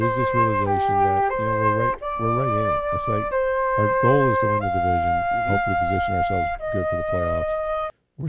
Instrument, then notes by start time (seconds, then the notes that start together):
flute
0.00 C5
0.65 G4
1.29 C5
2.00 D5
3.31 C5
4.60 F5
6.58 D#5